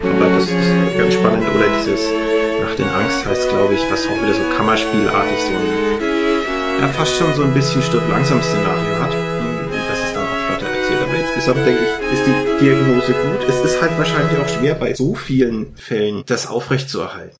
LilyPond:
<<
  \new Staff \with { instrumentName = "violin" } { \time 4/4 \tempo 4 = 130 fis'4 cis''2 e''4 | cis''2 fis''4 dis''4 | gis''2 fis''2~ | fis''4 e''2 dis''4 |
e''1~ | e''4 gis''4 e''4 fis''4 | gis''4 fis''4 gis''4 e''4~ | e''4 dis''4 e''2 | }
  \new Staff \with { instrumentName = "violin" } { \time 4/4 cis'4 gis'4 a'4 b'4 | a'2 cis''4 b'4~ | b'4 cis''2 b'4 | a'4 gis'4 fis'4 b'4~ |
b'1~ | b'4 dis''4 cis''4 b'4~ | b'4 a'4 gis'2 | b'1 | }
  \new Staff \with { instrumentName = "viola" } { \time 4/4 a4 cis'4 fis'4 e'4~ | e'2 cis'4 fis'4 | e'2. dis'4~ | dis'4 e'4 cis'4 fis'4 |
gis'1~ | gis'2. fis'4 | e'2 dis'4 e'4 | gis'4 fis'4 gis'2 | }
  \new Staff \with { instrumentName = "cello" } { \time 4/4 fis4 f4 fis4 gis4 | a2 ais4 b4 | e'8 dis'8 cis'8 b8 a2 | gis4 cis'4 ais4 b4 |
e1~ | e4 c'4 cis'4 dis'4 | e'2 c'4 cis'4 | b2 e2 | }
>>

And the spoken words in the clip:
Aber das ist ganz spannend. Oder dieses nach den Angst heißt, glaube ich, was auch wieder so Kammerspielartig so ein ja fast schon so ein bisschen stirb langsam Szenario hat, hm, das ist dann auch flotter erzählt. Aber insgesamt denke ich, ist die Diagnose gut. Es ist halt wahrscheinlich auch schwer bei so vielen Fällen, das aufrecht zu erhalten.